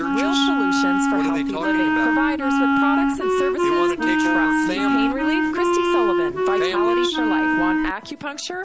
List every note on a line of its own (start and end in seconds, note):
0.00 1.58 C#4
1.60 2.37 D#4
2.37 3.16 C#4
3.17 3.55 F#4
3.55 3.95 F4
3.97 4.74 D#4
4.74 5.13 C#4
5.15 5.53 D#4
5.53 6.32 F4
6.32 6.71 F#4
6.71 7.11 F4
7.11 7.90 D#4